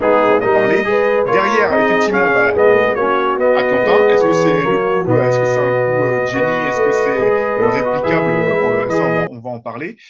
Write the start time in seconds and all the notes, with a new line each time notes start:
0.00 G#3 B3 D#4 G#4
0.40 G3 D#4 A#4 D#5
0.84 G#3 G#4 B4
1.25 A#3 F4 A#4 C#5
1.68 C4 D#4 G#4 D#5
2.09 C#4 F5
2.54 G#3 B3 D#5
2.95 A#3 C#4 F#4 C#5
3.36 B3 D#5
3.81 G#3 G#4
4.20 E3 C#5
4.62 F#3 A#3 F#4
5.06 B2 B3 D#5
6.33 B3 F#4 B4
6.75 A3
7.19 G#3 G#4
7.60 B3 A4
7.84 F#4
8.02 E3 G#4 E5
8.46 G#3 E4
8.87 E3 G#4 D#5